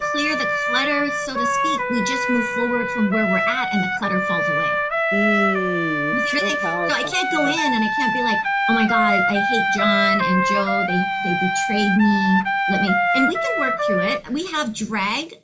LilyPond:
\new Staff \with { instrumentName = "trumpet" } { \time 4/4 \tempo 4 = 135 d''2. cis''4 | b'2. e''4 | fis''4 d''2 e''4~ | e''8 d''2.~ d''8 |
fis''4 a''2 g''4 | f''4 g''4 e''4 c''4 | f''8 g''2~ g''8 a''4 | g''4 f''4 e''4 d''4 | }